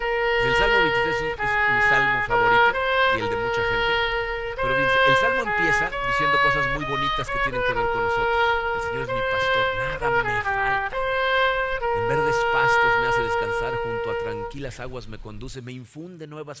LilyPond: \new Staff \with { instrumentName = "oboe" } { \time 4/4 \tempo 4 = 132 ais'2. gis'4~ | gis'4 ais'4 c''4 ais'4~ | ais'2 c''2 | gis'4 cis''2 dis''4 |
cis''8 b'8 ais'2. | c''2 ais'8 gis'8 g'4 | c''2 ais'2~ | ais'1 | }